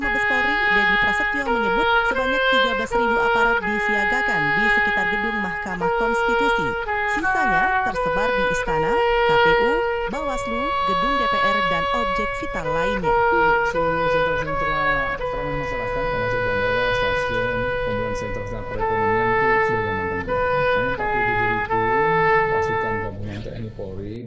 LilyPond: \new Staff \with { instrumentName = "oboe" } { \time 4/4 \tempo 4 = 83 gis'2 ais'4 c''4 | ais'4 gis'2. | ais'4. gis'8 fis'4 b'4 | ais'2 cis''2~ |
cis''4. b'8 ais'4 b'4 | cis''4 b'2.~ | b'2 a'2 | b'4 gis'4 a'2 | }